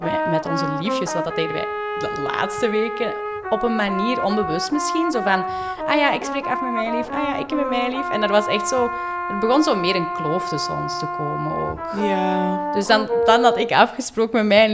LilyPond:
\new Staff \with { instrumentName = "trombone" } { \time 4/4 \tempo 4 = 140 dis'4 cis'4 c'8 dis'8 gis'4~ | gis'1 | fis'4 f'4 fis'4 f'4 | fis'4. dis'4 cis'8 f'4 |
dis'8 cis'4 c'4 f'4.~ | f'1~ | f'2.~ f'8 e'8 | d'2 c'8 ais4. | }